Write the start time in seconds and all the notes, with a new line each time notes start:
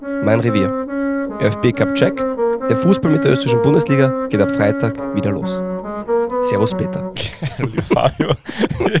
0.00 C#4
0.45 C4
0.86 C#4
1.28 G#3
1.71 C#4
2.15 C4
2.36 A#3
2.59 C4
3.01 C#4
3.46 A#3
3.86 C4
4.30 C#4
4.96 C#3
5.41 F#3
5.82 G#3
6.06 A#3
6.28 B3
6.69 F#3